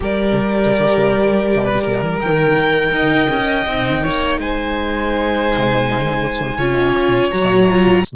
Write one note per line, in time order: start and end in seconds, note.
0.00 2.21 G3
0.00 2.18 G4
0.00 1.63 A#4
0.00 2.20 D5
1.63 1.81 B4
1.81 2.91 A#4
2.18 2.91 D#3
2.18 3.64 A#4
2.18 4.39 G5
2.91 3.28 D#4
2.91 4.03 D#5
3.30 3.66 C#4
3.66 4.03 C4
3.66 6.59 D#4
4.03 4.38 A#3
4.03 4.39 C#5
4.38 6.57 G#3
4.38 6.57 C5
4.38 7.31 G#5
6.57 7.30 C#4
6.57 7.31 F4
6.57 8.03 C#5
7.31 8.05 F#3
7.31 7.68 F#4
7.31 8.04 A#5
7.68 8.05 F4